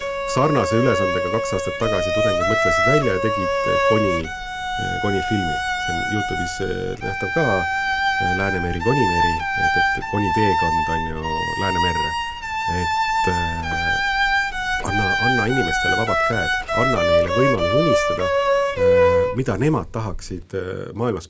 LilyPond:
\new Staff \with { instrumentName = "violin" } { \time 4/4 \tempo 4 = 99 cis''2. dis''4 | e''4 cis''2 fis''4~ | fis''2.~ fis''8 g''8~ | g''2~ g''8 a''4 g''8~ |
g''8 a''2 ais''4.~ | ais''8 a''2 g''4. | fis''8 g''4 fis''4 e''8 fis''8 e''8 | d''8 cis''8 d''4 cis''4 b'4 | }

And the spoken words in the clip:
Sarnase ülesandega kaks aastat tagasi tudengid mõtlesid välja ja tegid koni äh, Koni filmi, see on Youtube'is eh, nähtav ka, eh, Läänemeri, Konimeri, et, et Koni teekond on ju Läänemerre, et äh, anna, anna inimestele vabad käed, anna neile võimalus unistada äh,, mida nemad tahaksid äh, maailmas